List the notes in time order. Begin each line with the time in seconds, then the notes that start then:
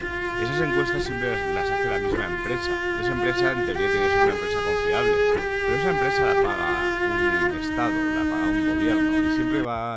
0.00 F4
1.05 G4
2.16 F4
3.75 G4
4.29 G#4
5.38 G4
6.45 F4
7.50 D#4